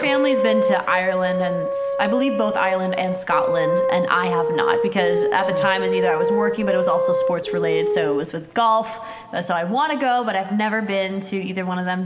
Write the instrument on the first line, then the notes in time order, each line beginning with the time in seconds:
horn
0.00 C5
0.84 C#5
3.28 C5
4.12 A#4
4.94 G#4
5.36 C#5
5.74 A#4
6.58 C5
7.43 G#4